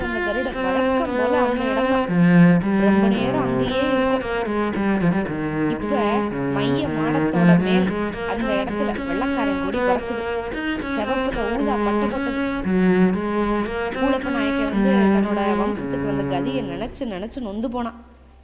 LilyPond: \new Staff \with { instrumentName = "cello" } { \time 4/4 \tempo 4 = 114 f'4 c'4 b4 c'4 | f4 g4 c4 c'4 | ais8 gis8 g8 f16 g16 dis4 gis4 | cis4 dis4 f8 fis8 gis8 ais8 |
c'8 gis8 cis'4. b8 ais4 | dis'8 cis'8 c'8 ais8 gis4 cis'4 | fis4 gis4 ais8 c'8 cis'4 | g4 gis4 cis2 | }